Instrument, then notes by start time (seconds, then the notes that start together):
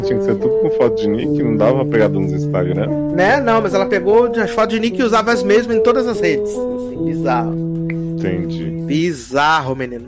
tuba
0.00 G3
0.39 A3
1.21 D3
2.86 D4
3.29 C#4
3.69 B3
4.09 A#3
4.89 F#3
5.31 B3
5.70 A3
6.13 G#3
6.53 B3
6.96 E3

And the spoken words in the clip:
Tinha que ser tudo com foto de Nick, não dava pra pegar nos Instagram. Né? Não, mas ela pegou as fotos de Nick e usava as mesmas em todas as redes. Assim, bizarro. Entendi. Bizarro, menino.